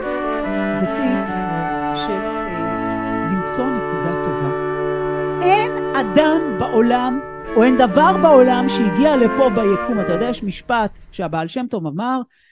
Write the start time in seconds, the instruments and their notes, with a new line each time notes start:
0.00 cello B3, viola D4, trumpet F#4, flute D5
0.22 cello A3
0.42 cello G3, trumpet B4, flute E5
0.84 cello A3, viola C#4, trumpet A4
1.05 cello G3
1.26 cello F#3, viola D4, flute F#5
1.47 cello E3
1.68 cello D3
2.07 cello A3, flute E5
2.50 cello A2, viola C#4
3.30 cello D3, viola F#4, flute D5
7.44 cello A3, viola E4, flute C#5
7.88 cello F#3, viola D4, flute D5
8.27 cello G3, trumpet G4, flute A#4
9.10 cello A3, viola C4, trumpet F4, flute C5
9.52 viola A#3, cello A#3, flute D5
9.91 cello D#3, trumpet G4, flute D#5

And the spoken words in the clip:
זה טיפ של אה, למצוא נקודה טובה. אין אדם בעולם, או אין דבר בעולם שהגיע לפה ביקום. אתה יודע, יש משפט שהבעל שם טוב אמר,